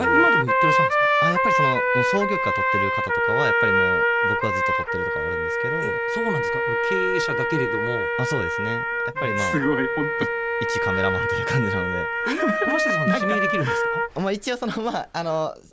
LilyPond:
\new Staff \with { instrumentName = "trumpet" } { \time 4/4 \tempo 4 = 136 ais'4 c''4 d''4 c''4 | b'4 c''2 ais'4~ | ais'2 c''4 ais'4~ | ais'1~ |
ais'1~ | ais'8. c''4 ais'2~ ais'16~ | ais'1 | dis''2 d''4 ais'4 | }